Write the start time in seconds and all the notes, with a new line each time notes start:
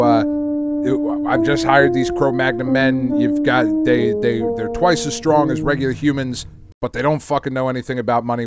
0.00 D4
1.33 E4
1.78 F4
2.65 C4
3.09 D4
3.52 D#4
3.96 G#3
4.39 A#3
5.28 D#3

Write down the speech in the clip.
Uh, I've just hired these Cro-Magnon men. You've got they they they're twice as strong as regular humans, but they don't fucking know anything about money.